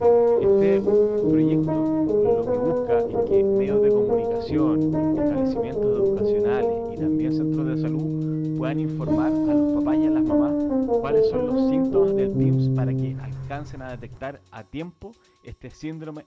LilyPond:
\new Staff \with { instrumentName = "tuba" } { \time 4/4 \tempo 4 = 146 ais4 g4 gis4 dis4 | dis'4 gis8 ais8 b4 ais8 gis16 ais16 | g4 gis4 ais4 dis4 | dis'8 d'8 c'8 ais8 gis8 g8 gis4 |
ais4 dis2.~ | dis2 dis'4 d'4 | dis'4 d'4 c'8 ais8 a8 b8 | c'4 g4 c2 | }